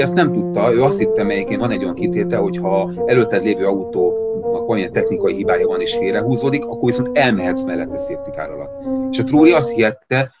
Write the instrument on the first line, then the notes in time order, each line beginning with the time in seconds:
tuba
0.01 F3
0.76 G3
0.97 A3
1.23 A#3
1.46 C4
1.97 F3
2.96 A#3
3.94 A3
4.42 A#3
4.94 A3
5.17 G3
5.43 A3
5.90 A#3
6.87 B3
7.37 C4
7.89 C#4
8.84 C4
9.34 A#3